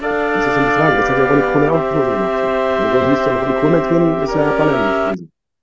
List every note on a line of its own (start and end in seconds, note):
0.00 0.86 D4
0.00 0.84 A4
0.00 1.72 D5
0.00 1.71 F5
0.84 1.72 B3
0.84 5.13 G4
1.71 4.29 C4
1.71 4.26 C5
1.71 4.28 E5
4.26 5.14 C#4
4.26 5.12 A#4
4.26 4.70 D5
4.70 5.13 E5